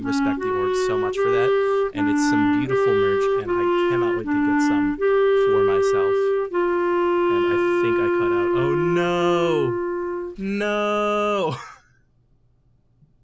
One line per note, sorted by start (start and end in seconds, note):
0.00 0.37 C#4
0.37 1.14 F#4
1.14 1.91 G4
1.93 2.66 D4
2.66 3.43 G4
3.44 4.21 F4
4.23 4.98 D4
4.98 6.50 G4
6.50 10.35 F4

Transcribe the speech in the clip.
respect the org so much for that, and it's some beautiful merch, and I cannot wait to get some for myself. And I Oh, think no. I cut out. Oh no, no!